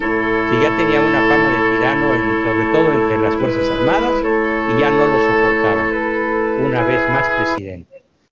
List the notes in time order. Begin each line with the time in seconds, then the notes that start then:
0.00 A2 E4 A4 C#5
2.57 A3
3.37 G#3 B4
4.21 A3 A4 C#5
5.91 B4
6.74 E4 G#4